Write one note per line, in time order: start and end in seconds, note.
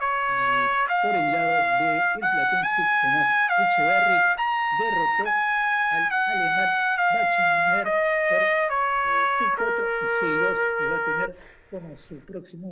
0.00 0.87 C#5
0.89 2.19 F5
2.21 2.63 F#5
2.63 3.49 G#5
3.49 4.36 F5
4.37 5.24 A#5
5.25 6.10 G#5
6.10 6.97 F#5
6.97 7.84 F5
7.84 8.69 D#5
8.69 9.56 C#5
9.57 11.31 A#4